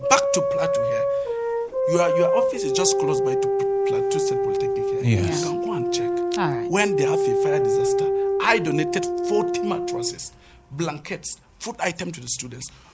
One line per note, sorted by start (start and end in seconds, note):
0.00 1.26 C#5
1.26 1.68 A#4
1.72 2.53 C5
2.53 5.07 G4
5.09 6.76 F4
6.76 8.45 G4
8.47 10.16 F4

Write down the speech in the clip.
Back to Plateau here, your your office is just close by to P- Plateau State Polytechnic here. Yes. You can go and check. All right. When they have a fire disaster, I donated 40 mattresses, blankets, food items to the students.